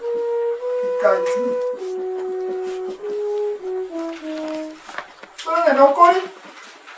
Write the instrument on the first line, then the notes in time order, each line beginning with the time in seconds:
horn
0.00 A#4
0.59 B4
1.77 F#4
2.99 G#4
3.59 F#4
3.90 E4
4.19 D#4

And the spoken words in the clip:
異界ですねそれで残りい